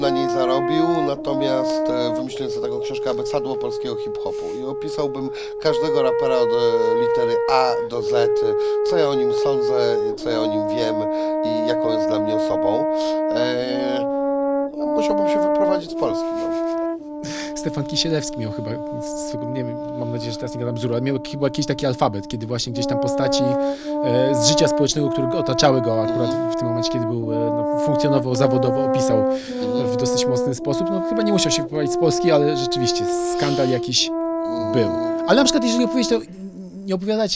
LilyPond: \new Staff \with { instrumentName = "horn" } { \time 4/4 \tempo 4 = 53 f'4 dis'4 gis'2~ | gis'4 ais'2 gis'4~ | gis'4 dis'2. | cis'4 d'4 e'4 d'4~ |
d'1 | cis'4 d'4 e'2 | d'4 c'4 b4 e'4 | f'2 e'2 | }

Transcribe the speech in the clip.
na niej zarobił, natomiast e, wymyśliłem sobie taką książkę Abecadło polskiego hip-hopu i opisałbym każdego rapera od e, litery A do Z, co ja o nim sądzę, co ja o nim wiem i jaką jest dla mnie osobą. E, musiałbym się wyprowadzić z Polski, no. Stefan Kisielewski miał chyba, swego- nie wiem, mam nadzieję, że teraz nie gadam bzdur, ale miał chyba jakiś taki alfabet, kiedy właśnie gdzieś tam postaci e, z życia społecznego, które otaczały go akurat w tym momencie, kiedy był, e, no, funkcjonował zawodowo, opisał w dosyć mocny sposób. No chyba nie musiał się wyprowadzić z Polski, ale rzeczywiście skandal jakiś był. Ale na przykład, jeżeli opowiedzieć, to nie opowiadać